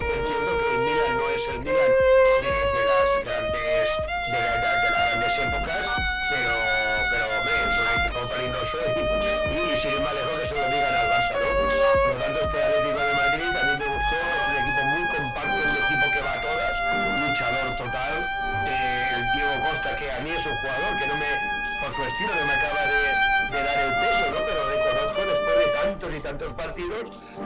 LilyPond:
\new Staff \with { instrumentName = "violin" } { \time 4/4 \tempo 4 = 74 ais'2 c''4 cis''4 | dis''4 f''2 fis''4~ | fis''4 f''4 dis''2~ | dis''4 f''4 cis''4 dis''4 |
f''8 fis''8 gis''2 g''4 | f''2 g''2~ | g''4 gis''2 ais''8 gis''8 | g''4 f''4 dis''4 d''4 | }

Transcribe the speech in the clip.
Es cierto que el Milan no es el Milan de, las grandes de, las grandes épocas, pero pero es un equipo peligroso y, y, sin más lejos que se lo digan al Barça, ¿no? Por lo tanto, este Atlético de Madrid a mí me gustó, es un equipo muy compacto, un equipo que va a todas, luchador total. Eh, el Diego Costa, que a mí es un jugador que no me, por su estilo, no me acaba de de dar el peso, ¿no? Pero reconozco después de tantos y tantos partidos